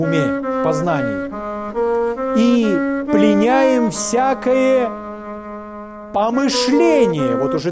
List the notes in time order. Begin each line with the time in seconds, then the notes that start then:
0.01 C#4
0.42 C4
0.85 C#4
1.31 G#3
1.73 A#3
2.15 C4
2.61 C#4
3.06 D4
3.47 D#4
3.93 G#3
6.30 C#4
6.50 B3
6.71 A#3
7.16 C4